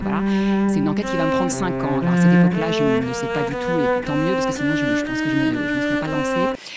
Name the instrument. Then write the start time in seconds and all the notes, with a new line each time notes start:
cello
0.01 G3
1.02 C4
1.51 C3
2.01 F3
2.53 A3
3.02 A#3
3.51 B3
4.05 C4
4.57 D4
5.05 D#4
5.54 D4
6.05 C4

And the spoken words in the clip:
Voilà, c'est une enquête qui va me prendre cinq ans. Alors à cette époque-là, je ne le sais pas du tout et tant mieux parce que sinon je, pense que je me je me serais pas lancée.